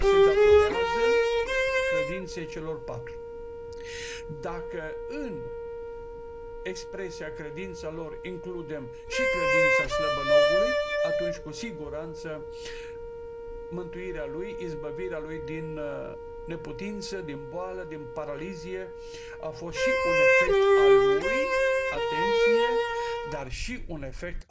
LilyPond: \new Staff \with { instrumentName = "violin" } { \time 4/4 \tempo 4 = 82 g'8 gis'8 ais'4 c''4 ais'4~ | ais'1~ | ais'1~ | ais'8 c''4 d''2 ais'8~ |
ais'1~ | ais'1~ | ais'2. c''4 | g'4 c''4 ais'2 | }